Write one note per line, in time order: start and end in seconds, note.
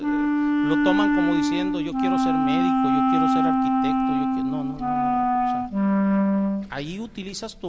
0.00 1.89 D4
1.89 4.75 C4
4.76 5.68 B3
5.68 6.64 G3